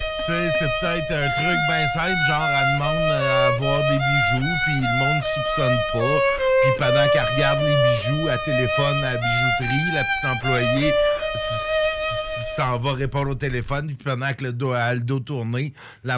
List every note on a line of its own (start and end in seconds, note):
0.00 1.20 D#5
1.20 2.00 F5
2.02 2.39 F#5
2.39 2.79 F5
2.82 3.19 D#5
3.19 3.59 C#5
3.61 3.99 D#5
3.99 4.39 F5
4.41 4.81 F#5
4.81 5.21 F5
5.21 5.99 D#5
5.99 6.37 C#5
6.37 6.77 C5
6.82 7.19 D5
7.19 7.59 D#5
7.59 7.99 D5
8.01 9.21 D#5
9.21 9.61 F5
9.61 10.41 G5
10.43 10.58 F5
10.58 10.78 D#5
10.81 11.19 D5
11.19 12.79 D#5